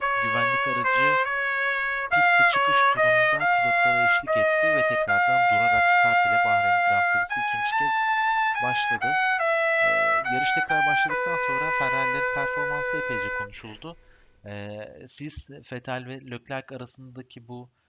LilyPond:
\new Staff \with { instrumentName = "trumpet" } { \time 4/4 \tempo 4 = 142 cis''2 c''4 cis''4~ | cis''4 f''4 cis''4 dis''4 | f''2 dis''2 | f''1~ |
f''4~ f''16 gis''4 a''4.~ a''16~ | a''16 gis''4 fis''4 e''4.~ e''16~ | e''16 fis''4 g''4 b'4.~ b'16~ | b'1 | }